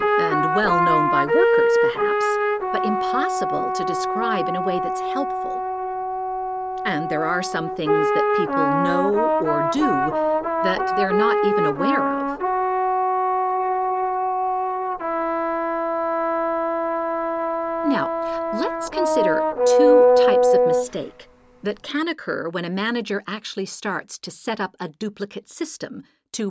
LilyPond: \new Staff \with { instrumentName = "trombone" } { \time 4/4 \tempo 4 = 92 gis'8 fis'8 f'4 ais'4 gis'4 | fis'1~ | fis'1 | gis'4 cis'4 dis'8 e'8 fis'8 dis'8 |
e'8 fis'8 gis'4 cis'4 fis'4~ | fis'2. e'4~ | e'1~ | e'4 dis'4 b2 | }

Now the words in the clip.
and well known by workers, perhaps, but impossible to describe in a way that's helpful. And there are some things that people know or do that they're not even aware of. Now, let's consider two types of mistake that can occur when a manager actually starts to set up a duplicate system to